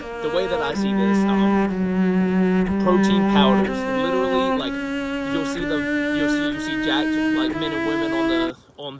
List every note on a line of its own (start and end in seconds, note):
0.00 0.73 A#3
0.74 1.69 G3
1.69 2.66 F#3
2.67 3.64 G3
3.67 4.60 C4
4.60 5.57 C#4
5.59 6.52 D4
6.52 7.49 D#4
7.53 8.49 E4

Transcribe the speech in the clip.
the way that I see this, um, protein powders, literally like you'll see the you'll see you see jacked like men and women on the on